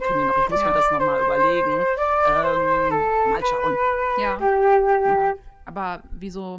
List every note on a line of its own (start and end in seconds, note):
0.00 0.49 C5
0.50 0.99 D5
0.99 1.96 C5
1.97 2.43 D5
2.43 2.90 C5
2.90 3.39 A4
3.40 4.38 B4
4.39 5.37 G4